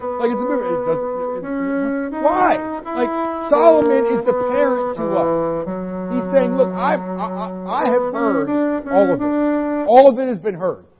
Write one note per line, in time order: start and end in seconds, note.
0.00 1.41 B3
1.41 2.11 C#4
2.11 2.81 D#4
2.84 3.53 E4
3.53 4.23 A#3
4.24 4.95 B3
4.95 5.65 E3
5.65 7.76 F#3
7.77 8.11 B3
8.11 8.45 C#4
8.45 8.81 D4
8.85 9.18 C#4
9.18 9.88 D4